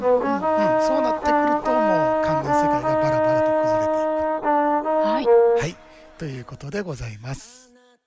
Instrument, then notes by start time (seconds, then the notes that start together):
trombone
0.00 B3
0.22 C#4
0.41 D#4
1.22 D4
1.64 D#4
2.45 D4
2.82 D#4
4.43 D4
4.83 D#4
5.23 A#3